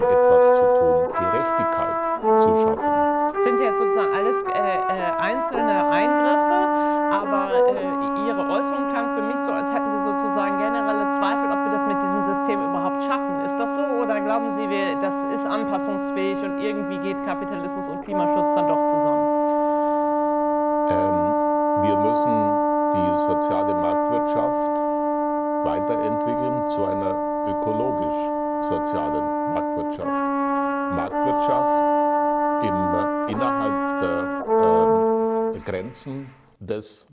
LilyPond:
\new Staff \with { instrumentName = "trombone" } { \time 4/4 \tempo 4 = 54 b4 e'4 a8 d'8 g'4 | fis'8 e'8 d'4. cis'16 b16 cis'4~ | cis'1~ | cis'1~ |
cis'16 d'2.~ d'8.~ | d'1~ | d'2. cis'4 | d'2 cis'4 a4 | }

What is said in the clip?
etwas zu tun, Gerechtigkeit mhm. zu schaffen. sind ja jetzt sozusagen alles äh, äh, einzelne Eingriffe, aber äh, Ihre Äußerung klang für mich so, als hätten Sie sozusagen generelle Zweifel, ob wir das mit diesem System überhaupt schaffen. Ist das so oder glauben Sie, wir, das ist anpassungsfähig und irgendwie geht Kapitalismus und Klimaschutz dann doch zusammen? Ähm, wir müssen die soziale Marktwirtschaft weiterentwickeln zu einer ökologisch-sozialen Marktwirtschaft. Marktwirtschaft im, innerhalb der äh, Grenzen des